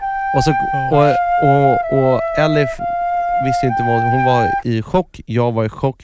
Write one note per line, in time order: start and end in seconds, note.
0.00 0.91 G5
0.91 1.82 F5
1.82 2.74 E5
2.77 3.68 F5
3.68 4.61 G5